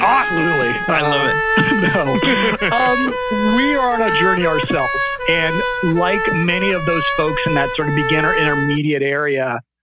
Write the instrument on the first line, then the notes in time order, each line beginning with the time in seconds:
oboe
0.00 G#4
1.02 A4
2.05 B4
2.58 C#5
3.10 B4
3.90 A4
4.40 B4
4.67 C#5
5.18 B4
5.94 A4
6.47 B4
6.74 C#5
7.26 B4
7.78 A4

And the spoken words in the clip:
Awesome. Absolutely. I uh, love it. no. um, we are on a journey ourselves. And like many of those folks in that sort of beginner intermediate area,